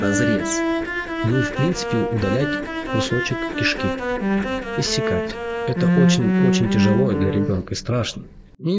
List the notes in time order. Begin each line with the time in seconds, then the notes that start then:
0.00 D4
0.39 E4
0.85 F4
1.08 E4
1.31 D4
1.54 C4
1.72 A#3
2.21 C4
2.40 D4
2.65 E4
2.86 C4
3.09 F4
3.30 E4
3.53 D4
3.77 C4
3.98 B3
4.20 G3
4.43 C4
4.62 A#3
4.85 A3
5.31 A#3
5.75 F3
6.19 F#3
6.65 G3
7.09 D3